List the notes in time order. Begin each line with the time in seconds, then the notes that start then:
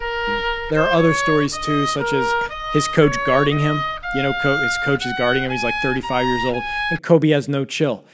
0.00 A#4
0.75 C5
0.97 C#5
1.52 D#5
1.99 A#4
2.49 D#5
3.00 C#5
3.50 D#5
4.02 F5
4.99 F#5
5.48 G#5
6.02 A#5
6.53 G#5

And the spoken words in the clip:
Yeah. There are other stories too, such as his coach guarding him. You know, his coach is guarding him. He's like 35 years old, and Kobe has no chill.